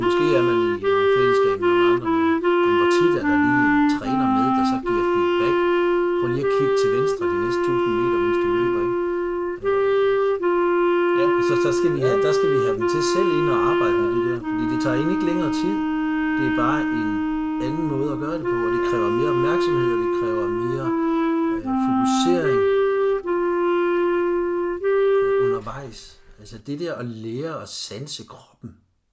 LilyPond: \new Staff \with { instrumentName = "clarinet" } { \time 4/4 \tempo 4 = 75 f'4 g'4 f'8 e'8 f'4 | d'4 c'4 f'2 | g'4 f'2. | g'4 f'2 g'4 |
f'2 dis'2~ | dis'2. f'4~ | f'2 e'4 c'4 | g'4 f'2 g'4 | }